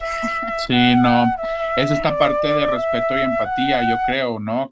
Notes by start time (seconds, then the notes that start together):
0.00 E5
0.70 F#5
1.36 E5
2.07 D5
2.75 E5
3.44 F#5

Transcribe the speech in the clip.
Sí, no, es esta parte de respeto y empatía, yo creo, ¿no?